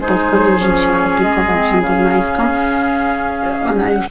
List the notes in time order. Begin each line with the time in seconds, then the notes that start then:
0.00 G#3 D#4 G#4 C5
0.32 F#3
0.58 F3 C#4 C#5
1.20 G#3 D#5
1.51 C4
1.78 C#3 C#4 F5
3.77 F#5